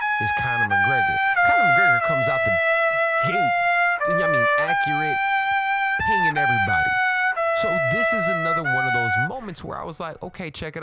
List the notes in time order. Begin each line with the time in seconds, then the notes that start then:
0.00 G#5
0.69 G5
1.35 F5
2.00 E5
3.31 F5
3.99 D5
4.67 G5
5.99 A5
6.35 G5
6.68 F#5
7.35 E5
8.64 F#5